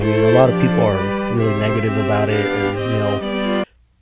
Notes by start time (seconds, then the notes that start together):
0.00 A3 E4 A4 C5
0.44 F3 D4 G4 D5
0.70 A4
0.91 G3 G4 B4
1.37 C3 C5 E5
1.81 C4 G4
2.29 B3 D4 F5
2.74 C4 D#5
3.20 G3 B3 D5
3.43 F4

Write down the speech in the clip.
I mean, a lot of people are really negative about it, and you know,